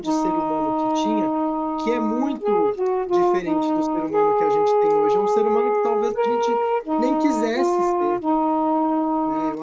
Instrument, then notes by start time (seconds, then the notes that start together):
saxophone
0.00 D#4
2.39 G#4
2.74 F#4
3.06 F4
3.42 D#4
4.09 G#4
6.14 A#4
6.82 D#4
7.52 F4
8.19 D#4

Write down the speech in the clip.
de ser humano que tinha que é muito diferente do ser humano que a gente tem hoje. É um ser humano que talvez a gente nem quisesse ser. Né? Eu